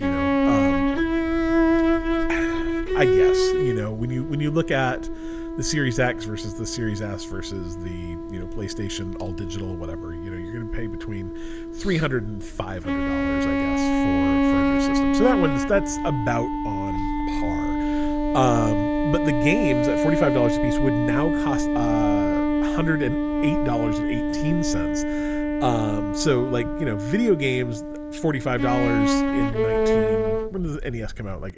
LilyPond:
\new Staff \with { instrumentName = "viola" } { \time 4/4 \tempo 4 = 63 cis'4 e'2 fis'4 | e'1~ | e'1~ | e'4. cis'2~ cis'8~ |
cis'8 d'2.~ d'8~ | d'1~ | d'1~ | d'2 cis'4 a4 | }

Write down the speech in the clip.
you know? Um i guess you know when you when you look at the series x versus the series s versus the you know playstation all digital whatever you know you're going to pay between 300 and 500 dollars i guess for for a new system. So that one's that's about on par. Um, but the games at $45 a piece would now cost uh, $108.18 um, so like, you know, video games, $45 in 19, when did the NES come out? Like